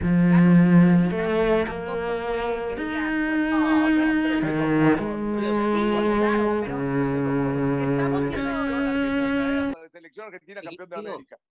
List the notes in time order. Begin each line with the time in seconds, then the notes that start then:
0.02 F3
1.11 A3
1.67 A#3
2.77 D#4
4.42 D#3
4.98 G#3
6.66 C#3
8.35 C#4